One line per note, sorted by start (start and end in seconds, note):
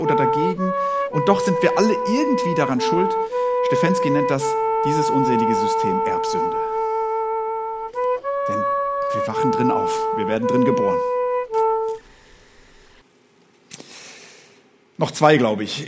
0.00 0.55 A4
0.55 1.10 C#5
1.10 2.73 B4
2.74 3.29 A4
3.29 4.37 B4
4.37 7.91 A4
7.92 8.19 B4
8.21 9.30 C#5
9.30 10.39 A4
10.40 11.47 B4
11.47 12.01 A4